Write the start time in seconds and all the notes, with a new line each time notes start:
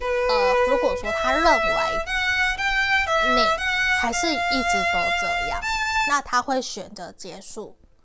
0.00 B4
1.04 E5
2.06 F#5
2.57 G5
3.07 E5
3.57 F#5
4.12 F5
5.61 A5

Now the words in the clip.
呃，如果说他认为你还是一直都这样，那他会选择结束。